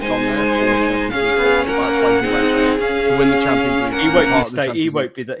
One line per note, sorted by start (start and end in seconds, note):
0.00 1.11 G#3
0.00 1.11 D#4
0.00 1.11 C5
0.00 1.09 G#5
1.09 2.22 C#4
1.09 1.36 C#4
1.09 1.67 G#4
1.09 1.65 F5
1.36 1.64 B3
1.66 2.24 A#3
1.66 2.21 A#4
1.66 2.77 F#5
2.21 2.79 C4
2.21 2.78 D#4
2.21 3.88 G#4
2.79 3.90 C#4
2.79 4.43 C#4
2.79 3.91 F5
3.90 4.43 A#3
3.90 4.43 A#4
3.90 4.43 F#5